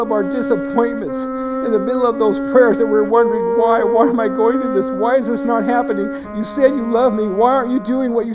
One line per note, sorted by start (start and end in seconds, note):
0.00 1.03 C#4
1.05 2.08 C4
2.08 3.12 C#4
3.12 4.15 A#3
4.15 5.18 C4
5.18 6.22 C#4
6.23 8.28 G#3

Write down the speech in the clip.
of our disappointments, in the middle of those prayers that we're wondering, why? Why am I going through this? Why is this not happening? You said you love me. Why aren't you doing what you